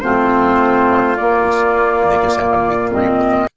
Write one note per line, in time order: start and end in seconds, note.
0.00 1.18 A3
0.00 1.17 C4
0.00 3.47 F4
0.00 1.15 C5
1.16 2.90 A#3
1.16 2.36 A#3
1.16 2.89 D5
2.36 3.47 A#2
2.90 3.47 C4
2.90 3.47 D#5